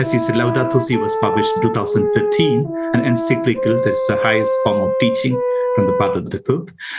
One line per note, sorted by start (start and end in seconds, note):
0.01 0.89 E4
0.89 1.78 A4
1.78 2.64 G#4
2.64 3.52 E4
3.54 5.29 C5
5.29 6.17 B4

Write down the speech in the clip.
As you said, Laudato Si was published in 2015, an encyclical that's the highest form of teaching from the part of the Pope.